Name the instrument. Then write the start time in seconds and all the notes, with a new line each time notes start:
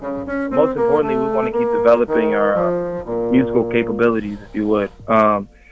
bassoon
0.00 C#3
0.26 C#4
0.50 C4
0.76 A#3
1.01 A3
1.51 A#3
2.07 D#3
2.54 F3
3.05 A#2